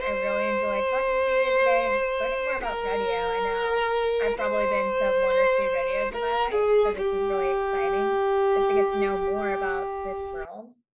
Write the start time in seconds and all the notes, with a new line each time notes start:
0.00 C5
2.63 A#4
4.38 C5
6.13 A#4
6.51 G#4
6.97 G4